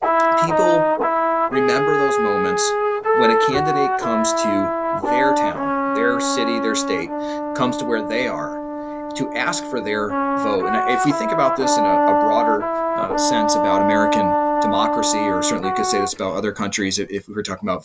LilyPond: \new Staff \with { instrumentName = "trombone" } { \time 4/4 \tempo 4 = 119 e'4 dis'4 e'4 gis'4~ | gis'2 a'4 fis'4 | e'2 d'4 cis'4~ | cis'2 d'2~ |
d'1 | cis'4 fis'4 e'4 d'4~ | d'4 e'4 d'2~ | d'2. fis'4 | }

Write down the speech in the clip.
people remember those moments when a candidate comes to their town, their city, their state, comes to where they are to ask for their vote. And if we think about this in a, a broader uh, sense about American democracy, or certainly you could say this about other countries if, if we were talking about